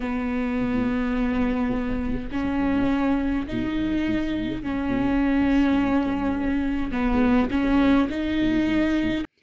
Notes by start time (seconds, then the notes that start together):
0.00 B3
2.31 C#4
3.47 D#4
4.63 C#4
6.91 B3
7.50 C#4
8.09 D#4